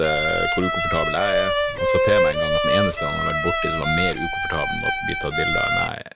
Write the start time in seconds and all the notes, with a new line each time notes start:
0.03 F5
0.60 E5
1.16 D5
1.77 C5
2.33 D5
2.96 E5
3.82 F5
4.15 G5
5.30 F5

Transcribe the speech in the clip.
uh, hvor ukomfortabel jeg er. Han sa til meg en gang at den eneste han har vært borti som var mer ukomfortabel med å bli tatt bilde av enn meg,